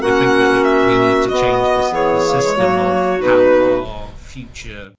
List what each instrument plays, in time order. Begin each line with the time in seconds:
0.00 bassoon A#3, clarinet C#4 F#4, violin F#5
0.63 violin E5
1.28 bassoon B3, clarinet B3, violin D#5
1.91 bassoon E3, clarinet G#4, violin C#5
2.25 clarinet A#3
2.41 clarinet G#3
2.56 bassoon F#3, clarinet A#3 F#4
3.18 bassoon B2, clarinet D#4, violin B4